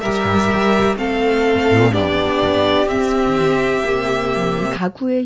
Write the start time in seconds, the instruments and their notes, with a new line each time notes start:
0.00 cello G3, viola G4, violin A#4 E5
0.95 cello A3, viola C4, violin A4 F5
1.91 cello B3, viola D4, violin G4 D5
2.86 cello C4, viola C4, violin E5
3.84 cello C3, viola A#3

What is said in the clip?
때 자연스럽게 어, 배워 나오는 것 같다는 생각이 들었습니다. 네. 음, 이 가구의